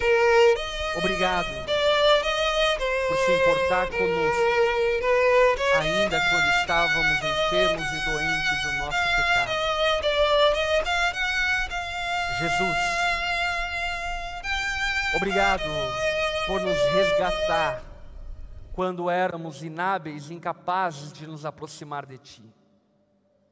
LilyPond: \new Staff \with { instrumentName = "violin" } { \time 4/4 \tempo 4 = 108 ais'4 dis''2 d''4 | dis''4 c''2 ais'4~ | ais'4 b'4 cis''8 dis''8 f''4 | fis''4 dis''4 fis''2 |
f''4 dis''4 d''4 dis''8 f''8 | fis''4 f''2.~ | f''2 g''4. f''8 | dis''2 d''4 dis''4 | }